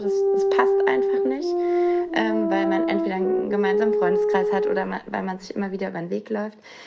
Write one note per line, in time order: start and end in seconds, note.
0.00 1.39 G4
1.39 2.07 F4
2.07 3.11 E4
3.11 3.46 F#4
3.46 4.86 G#4